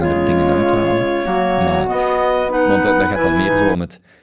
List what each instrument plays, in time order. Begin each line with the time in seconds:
0.00 bassoon C#3, clarinet G#3 C#5, flute F4
1.23 bassoon F#3, clarinet A#3, flute F#4
1.86 clarinet B3 D#5, bassoon B3
2.49 clarinet D#4 F#5, flute B4
3.13 bassoon E3, clarinet E4 G#5
3.45 clarinet D#4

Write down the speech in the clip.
en er dingen uithalen. Maar, pff, want dat, dat gaat dan meer zo om het...